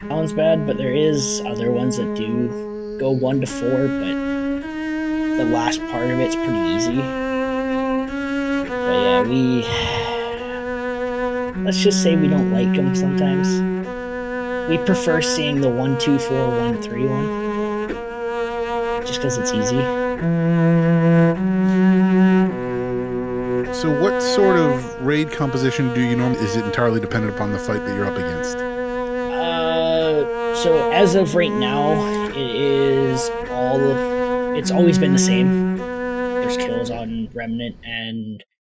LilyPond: \new Staff \with { instrumentName = "cello" } { \time 4/4 \tempo 4 = 52 gis2. cis'4 | dis'4 e'4 c'4 cis'8 b8 | ais4 b4 fis2 | b4. ais4 gis4 ais8~ |
ais8 b4 e4 fis4 b,8~ | b,8 b4 ais2 b8~ | b2 ais4 gis4 | ais4 b4 fis4 b4 | }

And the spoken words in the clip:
sounds bad, but there is other ones that do go one to four, but the last part of it's pretty easy. But yeah, we let's just say we don't like them sometimes. We prefer seeing the one two four one three one, just because it's easy. So, what sort of raid composition do you normally? Is it entirely dependent upon the fight that you're up against? Uh, so as of right now, it is all. Of, It's always been the same. There's kills on Remnant and